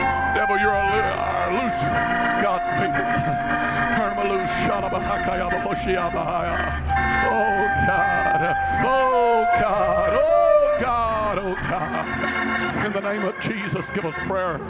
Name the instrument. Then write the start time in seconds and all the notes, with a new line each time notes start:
flute
0.00 G5
1.10 F5
6.87 G5
9.11 F5
9.68 D#5
10.26 D5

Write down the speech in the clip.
Devil, you're a, our loose God's people. Turn them loose. Oh, God. Oh, God. Oh, God. Oh, God, In the name of Jesus, give us prayer.